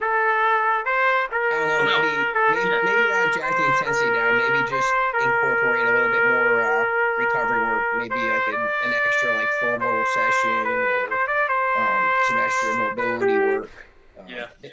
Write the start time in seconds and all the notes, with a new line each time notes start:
0.00 A4
0.85 C5
1.31 A#4
2.34 A4
2.54 A#4
3.42 C5
3.85 A#4
4.71 C5
5.13 A#4
8.10 C5
8.52 D5
9.80 C5
10.64 B4
11.10 C5
11.27 D5
11.48 C5
12.97 B4
13.20 G4